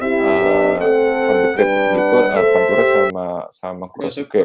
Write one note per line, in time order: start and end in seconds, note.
0.00 0.39 C4
0.00 0.40 E4
0.00 0.79 G4
0.00 0.78 E5
0.40 0.79 B3
0.40 0.78 D4
0.78 1.55 A3
0.78 1.56 C4
0.78 1.56 A4
0.78 1.57 F#5
1.55 2.33 G3
1.55 2.34 D4
1.55 2.34 B4
1.55 1.96 G5
1.97 2.36 F#5
2.33 3.10 A3
2.33 2.73 A4
2.33 3.10 C5
2.33 3.10 E5
2.73 3.10 G4